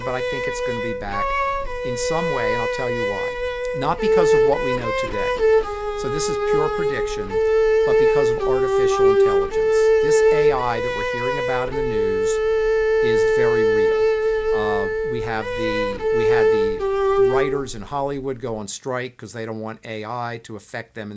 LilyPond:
\new Staff \with { instrumentName = "viola" } { \time 4/4 \tempo 4 = 109 b'2 cis''4 b'4~ | b'2.~ b'16 a'8.~ | a'16 b'8 c''8 b'8 a'8 gis'4.~ gis'16~ | gis'4~ gis'16 a'2 g'8.~ |
g'4~ g'16 a'2 b'8.~ | b'4~ b'16 a'2~ a'8.~ | a'1 | b'4 a'4. g'4. | }